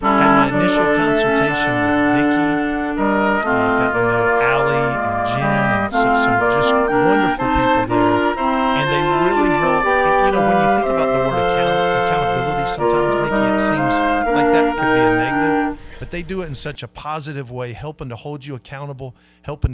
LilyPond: <<
  \new Staff \with { instrumentName = "flute" } { \time 4/4 \tempo 4 = 122 a'4 d''4 e''4 fis''4~ | fis''2 dis''2 | d''2. dis''4 | f''4 d''4 g''4 a''4 |
ais''2 a''2 | g''4 f''4 e''4 f''4~ | f''2 d''4 dis''4 | f''2 g''2 | }
  \new Staff \with { instrumentName = "oboe" } { \time 4/4 e'4 a'2.~ | a'2 ais'4 f'4~ | f'2. g'4 | f'2 ais'4 c''4 |
ais'4 c''2 d''4~ | d''4 b'4 c''2~ | c''2 ais'2 | c''4 ais'2. | }
  \new Staff \with { instrumentName = "clarinet" } { \time 4/4 cis'4 d'4. cis'8 d'4~ | d'2. c'4 | ais1 | c'4 ais8 c'8 d'4 dis'4 |
f'4 c'4 f'2 | g'2. a'4~ | a'2 f'4 dis'4~ | dis'4 d'4 dis'4 d'4 | }
  \new Staff \with { instrumentName = "bassoon" } { \time 4/4 g4 fis8 d8 a4 d4~ | d2 g4 a4 | ais2 gis4 g4 | a4 ais2 c'4 |
d'4 e'4 f'8 e'8 d'8 c'8 | b4 g4 c'4 f4~ | f2 ais8 gis8 g4 | gis4 ais4 dis2 | }
>>